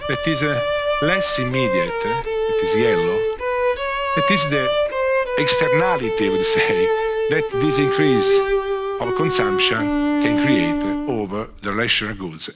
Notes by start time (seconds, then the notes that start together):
0.00 D5
1.51 C5
1.86 A#4
2.24 A4
3.39 B4
3.76 C#5
4.51 D5
4.91 C5
5.25 B4
6.01 A4
7.50 G4
9.03 F#4
9.76 D4